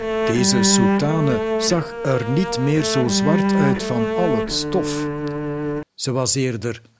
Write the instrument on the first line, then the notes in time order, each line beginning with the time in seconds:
cello
0.00 A3
0.37 G3
1.01 A3
1.73 A#3
2.77 A3
3.05 G3
3.78 A3
4.49 D3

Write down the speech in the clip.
deze soutane zag er niet meer zo zwart uit van al het stof. Ze was eerder